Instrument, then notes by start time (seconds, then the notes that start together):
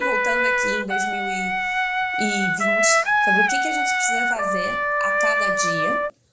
trumpet
0.00 B4
0.89 F#5
2.59 E5
3.05 G#5
3.48 F#5
4.38 D5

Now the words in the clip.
voltando aqui em 2020, sobre o que, que a gente precisa fazer a cada dia